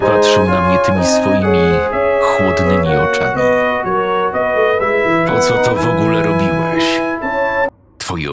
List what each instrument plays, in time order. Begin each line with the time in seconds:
0.00 tuba G#3, trombone D#4, horn C5, trumpet G#5
0.47 tuba C#4, trombone F4, horn C#5
0.96 tuba C4, trombone D#4, horn D#5
1.41 tuba G#3, trombone G#4, horn C#5, trumpet F#5
1.69 horn C5
1.91 tuba C#4, horn C#5, trumpet E5
2.64 tuba B3
2.85 tuba A#3, trombone F#4, trumpet F#5
3.34 tuba B3, horn B4, trumpet D#5
3.84 tuba F#3, horn A#4, trumpet C#5
4.33 tuba B3, horn B4, trumpet D#5
4.55 tuba A3
4.79 tuba G#3, trombone E4, trumpet E5
5.05 tuba E3
5.26 tuba B3, trumpet F#5
5.53 trombone D#4
5.74 tuba E3, trombone E4, trumpet G#5
6.72 tuba E4
7.21 tuba C#4, horn C#5, trumpet A5